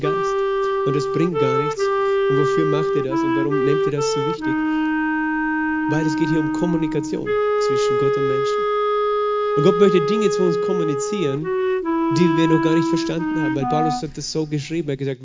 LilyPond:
\new Staff \with { instrumentName = "clarinet" } { \time 4/4 \tempo 4 = 137 g'2. a'4 | g'2. e'4 | g'4 a'4 dis'2~ | dis'1~ |
dis'8 gis'2.~ gis'8~ | gis'1~ | gis'2 fis'4 e'4~ | e'2 dis'4 b4 | }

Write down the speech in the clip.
Geist. Und das bringt gar nichts. Und wofür macht ihr das und warum nehmt ihr das so wichtig? Weil es geht hier um Kommunikation zwischen Gott und Menschen. Und Gott möchte Dinge zu uns kommunizieren, die wir noch gar nicht verstanden haben. Weil Paulus hat das so geschrieben, er hat gesagt,